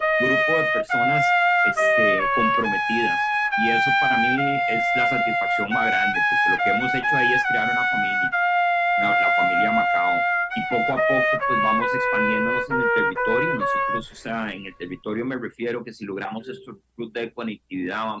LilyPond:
\new Staff \with { instrumentName = "trumpet" } { \time 4/4 \tempo 4 = 137 dis''2 f''2 | dis''4 cis''4 gis''2 | g''2 f''2~ | f''4 fis''4 gis''4 f''8 fis''8 |
gis''4 fis''2 f''4~ | f''1 | fis''8 f''8 dis''4 cis''4 b'4~ | b'4 ais'4 b'4 cis''4 | }